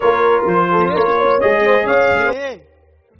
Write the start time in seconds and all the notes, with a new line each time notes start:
0.00 A#3 F4 A#4 C#5
0.45 F3 C5
0.71 A4
0.92 A#3 A#4 C#5
1.17 C#5
1.40 G#3 G#4 D#5
1.64 C5
1.85 C#4 C#5 F5
2.25 C5